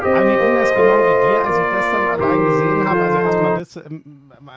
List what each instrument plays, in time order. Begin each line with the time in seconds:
0.00 tuba C4, trombone G4, horn C5, trumpet D#5
0.39 tuba A#3
0.74 tuba A3, trombone F4
1.44 tuba A#3, trumpet D5
1.51 horn A#4
2.18 tuba D#3, trombone G4, trumpet C5
2.89 tuba F3, trombone F4, horn A4
3.24 trombone D#4